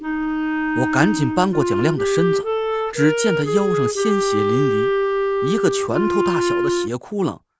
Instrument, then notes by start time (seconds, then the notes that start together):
clarinet
0.00 D#4
1.49 F4
1.96 G4
2.43 A4
2.95 A#4
3.44 G#4
3.94 G4
5.91 F4